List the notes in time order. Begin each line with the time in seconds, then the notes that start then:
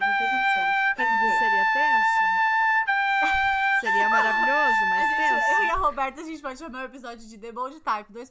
0.00 G5
0.97 A5
2.86 G5
3.84 A5